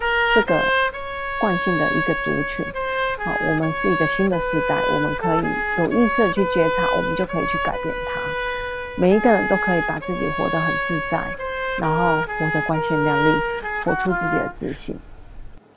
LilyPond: \new Staff \with { instrumentName = "oboe" } { \time 4/4 \tempo 4 = 132 ais'4 c''4 cis''2~ | cis''2 c''4 gis'4 | cis''4. b'2 a'8 | gis'4 cis''4 b'2 |
cis''4 b'2. | gis'2 cis''2~ | cis''4 c''4 ais'4 gis'4 | ais'2 gis'8 fis'8 f'4 | }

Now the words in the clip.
这个惯性的一个族群，好，我们是一个新的时代，我们可以有意识的去觉察，我们就可以去改变它。每一个人都可以把自己活得很自在，然后活得光鲜亮丽，活出自己的自信。